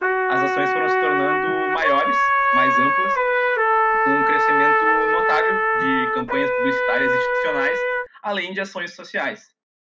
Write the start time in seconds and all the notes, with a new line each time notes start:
0.01 F#4
1.82 C#5
3.15 B4
3.57 A4
6.29 B4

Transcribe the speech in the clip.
as ações foram se tornando maiores, mais amplas, com um crescimento notável de campanhas publicitárias institucionais, além de ações sociais.